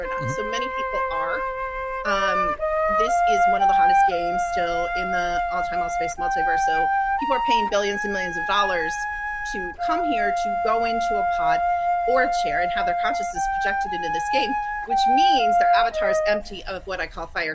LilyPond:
\new Staff \with { instrumentName = "flute" } { \time 4/4 \tempo 4 = 117 c''1 | d''4 dis''4 f''4 g''4 | f''1 | g''2 ais''4 gis''4~ |
gis''2. f''4~ | f''1~ | f''2 g''4 gis''4~ | gis''4 g''4 f''4 dis''4 | }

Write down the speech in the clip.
or not. Mm-hmm. So many people are. Um, this is one of the hottest games still in the all time all space multiverse. So people are paying billions and millions of dollars to come here to go into a pod or a chair and have their consciousness projected into this game, which means their avatar is empty of what I call fire